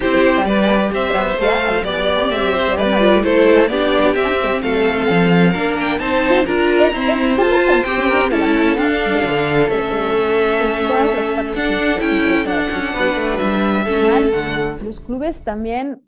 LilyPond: <<
  \new Staff \with { instrumentName = "violin" } { \time 4/4 \tempo 4 = 130 c''4 d''4 e''4 f''4 | d''4 e''4 d''4 c''4 | d''4 e''4 f''2~ | f''8 g''8 a''4 ais''2 |
a''4 g''4 a''4 f''4~ | f''4 e''2.~ | e''4 fis''4 g''4 fis''4~ | fis''4 e''2 fis''4 | }
  \new Staff \with { instrumentName = "violin" } { \time 4/4 g'4 b'4 c''2 | d''4. c''8 b'4 a'4 | g'2 a'2 | ais'4 c''4 ais'4 c''4~ |
c''4. ais'8 a'2~ | a'1~ | a'1 | b'2 a'2 | }
  \new Staff \with { instrumentName = "viola" } { \time 4/4 e'4 g'2 a'4 | g'2~ g'8 f'8 e'4 | d'4 c'2. | d'4 dis'4 f'4 c'4 |
f'4 g'4 e'4 d'4~ | d'4 cis'2.~ | cis'4 d'4 e'4 d'4~ | d'2 cis'4 a4 | }
  \new Staff \with { instrumentName = "cello" } { \time 4/4 c'4 g4 c'8 b8 a4 | b4 c'4 g4 a4 | b4 c'4 a4 f4 | ais4 c'4 d'4 e'4 |
f'4 c'4 cis'4 d'4 | d4 a2.~ | a4 d'4 cis'4 d'8 cis'8 | b8 a8 g4 a4 d4 | }
>>